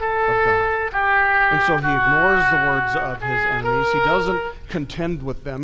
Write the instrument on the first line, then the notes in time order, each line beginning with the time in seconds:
oboe
0.00 A4
0.92 G4
1.81 F#4
3.21 G#4
3.63 A#4